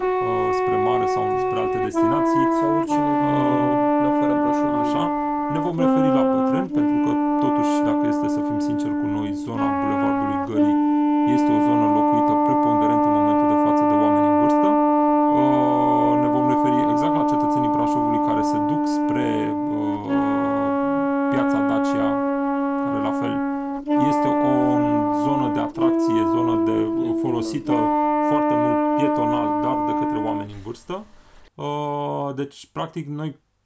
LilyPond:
\new Staff \with { instrumentName = "saxophone" } { \time 4/4 \tempo 4 = 63 fis'2 e'4 d'4~ | d'2 c'4 d'4~ | d'2 cis'4 d'4~ | d'1~ |
d'1~ | d'4 cis'2.~ | cis'4 d'2 e'4~ | e'4 d'2. | }